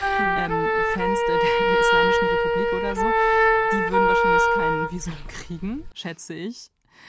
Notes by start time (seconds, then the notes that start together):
0.00 G4
0.48 A4
0.98 A#4
2.96 A4
3.92 A#4